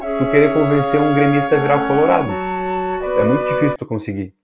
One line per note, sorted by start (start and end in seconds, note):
0.00 1.50 C#4
0.00 1.51 G#4
0.00 3.00 C#5
0.00 0.76 E5
0.76 1.48 F5
1.48 1.88 A3
1.48 2.26 C#4
1.48 2.23 F#5
1.88 2.25 G#3
2.25 3.00 F#3
2.25 3.76 F#4
2.25 3.00 A5
3.00 3.76 B3
3.00 3.76 B4
3.00 3.75 D5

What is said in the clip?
Tu querer convencer um gremista a virar colorado. É muito difícil tu conseguir.